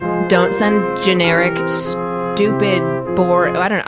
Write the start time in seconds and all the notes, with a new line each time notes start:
0.00 F3 G#3 F4 C5
0.31 G3 A#3
0.61 G#3 C4
1.20 E3 C#4 G4 A#4
1.53 C4
1.84 F3 F4 G#4
2.42 C3 E4 G4
3.04 F3 F4 G#4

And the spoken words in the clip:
don't send generic, stupid, bore. I don't.